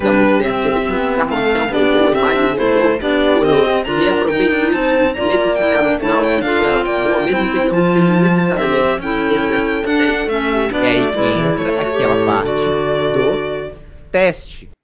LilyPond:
<<
  \new Staff \with { instrumentName = "violin" } { \time 4/4 \tempo 4 = 140 b'4 e''2 f''4 | d''4 e''4 c''4 d''4 | dis''4 ais''4 g''4 a''4 | ais''4 g''4 a''8 g''8 f''4 |
g''2 a''2 | e''4 g''2 fis''4 | e''4 d''2 cis''4~ | cis''4 d''2. | }
  \new Staff \with { instrumentName = "horn" } { \time 4/4 g'2. a'4 | g'2 a'4 g'4~ | g'4 ais'2 c''4 | d''2 cis''4 a'4 |
d''4 c''2.~ | c''4 a'2.~ | a'8 g'8 fis'4 b'8 gis'8 a'4~ | a'1 | }
  \new Staff \with { instrumentName = "clarinet" } { \time 4/4 d'4 c'2. | d'4 c'8 d'8 e'4 d'4 | c'4 f'4 dis'2 | f'4 e'8 d'8 e'4 f'4~ |
f'4 e'4 f'2 | g'4 e'2 d'4 | cis'4 d'4 e'4. fis'16 g'16~ | g'4 fis'2. | }
  \new Staff \with { instrumentName = "cello" } { \time 4/4 g4 c'4 b4 a4 | b4 c'4 a4 b4 | c'4 d'4 dis'8 d'8 c'4 | ais2 a4 d'8 c'8 |
ais4 c'4 f2 | c'4 cis'2 d'4 | a4 b8 a8 gis8 e8 a4 | a,4 d2. | }
>>